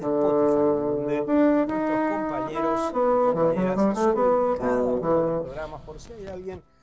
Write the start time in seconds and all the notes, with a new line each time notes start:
0.00 D3
1.26 D4
1.67 D#4
2.54 E4
2.92 B3
3.34 E3
3.55 F#3
3.75 G3
3.94 A3
4.14 B3
4.59 B2
5.01 E3